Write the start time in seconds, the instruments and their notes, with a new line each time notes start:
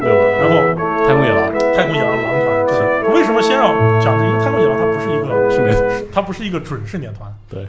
0.00 tuba G#3, trombone B3, horn B4, trumpet E5
0.38 tuba E3, horn G#4
0.77 trombone A3, tuba A3, horn E4, trumpet C#5
1.11 trumpet D5
1.51 tuba G#3, trombone B3, trumpet E5
1.89 trombone A3
2.27 trombone B3
2.67 trumpet D5
3.00 tuba A3, trombone A3, trumpet C#5
3.79 tuba A2
4.53 tuba A3
5.28 tuba G#3, trombone B3, trumpet B4